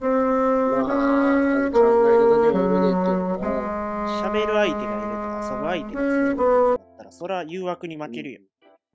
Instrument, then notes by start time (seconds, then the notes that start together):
bassoon
0.00 C4
0.86 C#4
1.72 A#3
2.52 F#3
3.41 G#3
5.93 C#4
6.37 B3